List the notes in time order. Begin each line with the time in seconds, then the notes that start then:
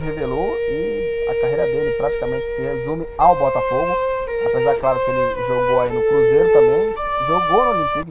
0.00 A#4
3.20 C5
4.27 A#4
4.83 C5
5.35 B4
5.89 A4
6.96 D5